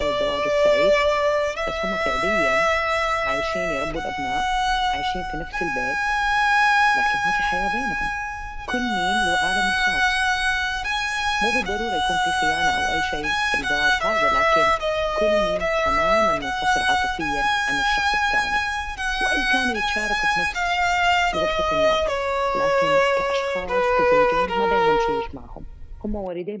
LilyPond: \new Staff \with { instrumentName = "violin" } { \time 4/4 \tempo 4 = 76 d''2 e''2~ | e''4 fis''2 gis''4~ | gis''2. fis''4~ | fis''4.~ fis''16 gis''4 fis''4~ fis''16~ |
fis''8. gis''8 fis''8 e''4 dis''4 e''16~ | e''8. fis''4 gis''2~ gis''16 | fis''4 gis''4 f''4 dis''4 | cis''2 b'4 ais'4 | }